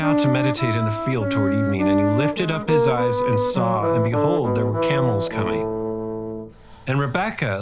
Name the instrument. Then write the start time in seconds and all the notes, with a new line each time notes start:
bassoon
0.00 D4
0.56 E4
1.19 C#4
1.77 D4
2.36 G#3
2.66 A#3
2.95 B3
3.53 F#3
3.79 E3
4.11 D3
4.42 B2
4.71 E3
5.30 A2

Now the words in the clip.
out to meditate in the field toward evening, and he lifted up his eyes and saw, and behold, there were camels coming. And Rebekah